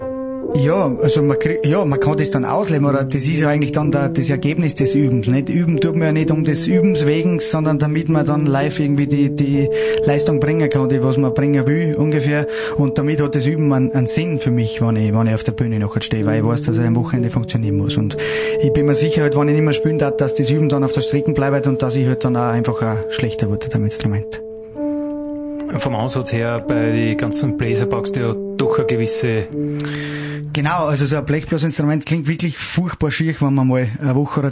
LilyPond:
\new Staff \with { instrumentName = "tuba" } { \time 4/4 \tempo 4 = 63 c'8 b8 a4 g4 c8 d8 | e8 fis8 g8 fis8 g8 e8 a4 | d8 e8 fis8 d8 a2~ | a1~ |
a4 d8 e8 fis8 d8 a4~ | a1~ | a2 d'4 cis'4 | d'4 g4 a4 d4 | }